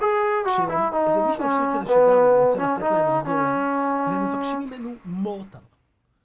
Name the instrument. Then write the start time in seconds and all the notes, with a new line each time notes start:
trombone
0.00 G#4
0.45 F#4
0.69 E4
0.92 D#4
1.38 C#4
1.87 B3
2.56 C#4
2.80 D#4
3.25 C#4